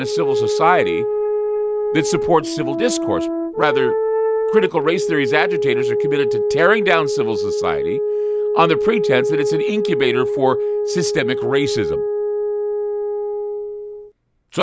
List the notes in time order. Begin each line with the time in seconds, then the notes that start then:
0.00 G#4
2.37 E4
3.53 A4
4.74 G#4